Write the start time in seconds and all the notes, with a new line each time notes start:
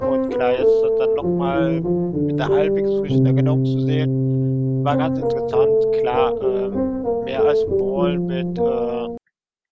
0.00 C4
0.31 B3
0.60 A3
1.22 F3
1.52 E3
1.83 F3
2.13 D3
2.46 G3
3.08 C3
4.90 C4
5.21 A#3
5.51 A3
6.13 A#3
6.41 G3
6.74 C4
7.04 A#3
7.36 A3
7.69 G3
7.96 F3
8.57 A#3